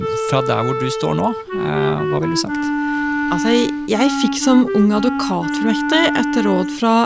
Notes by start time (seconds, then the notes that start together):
0.00 A4
1.47 F#4
1.71 G4
1.95 F#4
2.19 E4
2.44 D4
3.90 C#4
4.38 D4
4.63 G4
4.87 C#4
5.38 D4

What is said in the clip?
fra der hvor du står nå, hva ville du sagt? Altså, jeg fikk som ung advokatfullmektig et råd fra